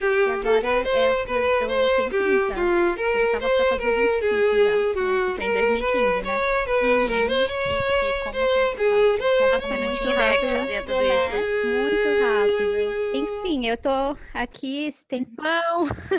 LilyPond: \new Staff \with { instrumentName = "violin" } { \time 4/4 \tempo 4 = 142 g'4 a'8 b'8 c''4 b'4 | c''4 g'4 f'4 ais'4 | c''4 ais'4 gis'4.~ gis'16 fis'16~ | fis'8. ais'4 b'4 cis''4 b'16~ |
b'8. ais'8 c''8 cis''2 c''16~ | c''8. gis'4 c''4 cis''4~ cis''16~ | cis''4.~ cis''16 c''4 gis'4~ gis'16~ | gis'1 | }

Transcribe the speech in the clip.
e agora é, eu, eu tenho 30. Eu já tava pra fazer 25 já. É, você foi em 2015, né? Uhum. Gente, que, que como o tempo passa. Passa Eu não muito tinha ideia que rápido, fazia tudo né? isso. Muito rápido. Enfim, eu tô aqui esse tempão.